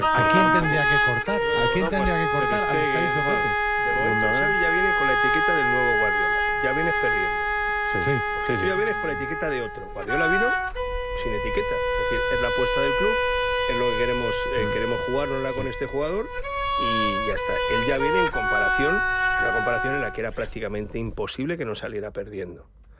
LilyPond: \new Staff \with { instrumentName = "oboe" } { \time 4/4 \tempo 4 = 95 dis'4 gis'4 ais'4 gis'4~ | gis'1~ | gis'1~ | gis'1 |
fis'4 b'2.~ | b'1~ | b'2 cis''4. b'8~ | b'8 ais'8 fis'2. | }